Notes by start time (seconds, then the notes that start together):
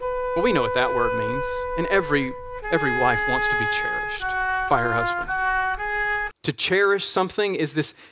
0.00 B4
2.62 G#4
4.20 F#4
4.71 F4
5.27 F#4
5.77 G#4